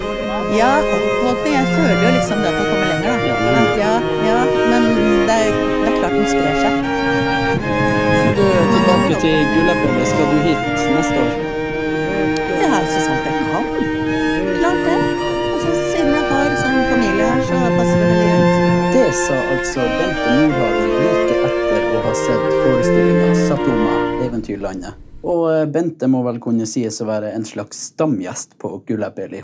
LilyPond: <<
  \new Staff \with { instrumentName = "violin" } { \time 4/4 \tempo 4 = 79 dis''2 f''4 fis''4 | f''4 dis''2. | f''4 g''4 gis''4 ais''4 | gis''4 f''2 g''4~ |
g''2~ g''8 gis''8 ais''4~ | ais''4 g''2 a''4~ | a''2 g''4 f''8 dis''8 | d''4 c''2 ais'4 | }
  \new Staff \with { instrumentName = "violin" } { \time 4/4 c''2~ c''8 d''8 dis''4 | d''4 ais'2 gis'4~ | gis'4 ais'4 c''4 cis''4 | c''2 ais'2~ |
ais'1 | d''2 c''2~ | c''2 dis''8 d''8 c''4~ | c''8 ais'4. a'4 f'4 | }
  \new Staff \with { instrumentName = "viola" } { \time 4/4 gis'2. ais'4~ | ais'8 gis'8 fis'4. f'8 dis'4 | cis'2 dis'4 ais4 | dis'2 d'4 dis'4~ |
dis'2. f'4~ | f'2 e'4 f'4~ | f'2 dis'4 f'4~ | f'4 g'4 f'8 dis'8 d'4 | }
  \new Staff \with { instrumentName = "cello" } { \time 4/4 gis2 f4 dis4 | ais,4 dis4 dis'8 cis'8 c'4 | cis'4 ais4 gis4 g4 | gis2 ais4 dis4~ |
dis2 dis'4 d'4 | ais2 c'4 f4~ | f4 f'4 c'8 ais8 a4 | ais4 dis4 f4 ais,4 | }
>>